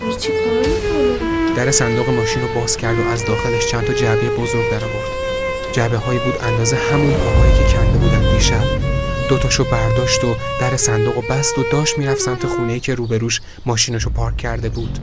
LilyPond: \new Staff \with { instrumentName = "violin" } { \time 4/4 \tempo 4 = 150 b'8 a'4. gis'4 e'4 | a'2. f'4 | ais'4. gis'4. ais'4 | c''2. cis''4 |
b'8 ais'4. c''2 | cis''8 c''8 ais'8 c''8 cis''2 | c''2 cis''4 gis'4 | ais'2 gis'8 fis'8 f'4 | }